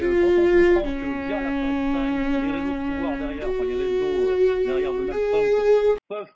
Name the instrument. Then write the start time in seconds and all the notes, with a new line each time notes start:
viola
0.00 F4
0.83 C#4
3.41 F#4
5.11 G#4